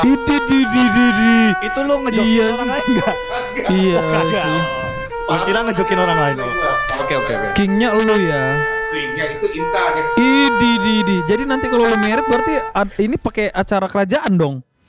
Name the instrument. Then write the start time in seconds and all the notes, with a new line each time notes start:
oboe
0.00 A#4
0.61 F#4
1.89 B4
3.82 C5
5.09 A#4
5.75 A4
6.37 D5
6.99 C5
7.32 G4
7.67 A4
9.57 A#4
11.47 A4
11.81 G4
12.10 A4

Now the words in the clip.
Idi di di di di. Itu lu ngejokin Iya. orang lain enggak? Iya Kagak. Sih. Oh. Kira ngejokin orang lain. Oke oke oke. Kingnya lu ya. Queennya itu Intan yang Idi di di. Jadi nanti kalau lu merit berarti ad- ini pakai acara kerajaan dong.